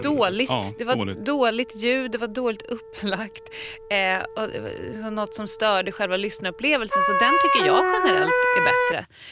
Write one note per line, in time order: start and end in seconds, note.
0.00 6.90 A4
6.90 7.59 C#5
7.59 8.26 F#4
8.26 8.92 B4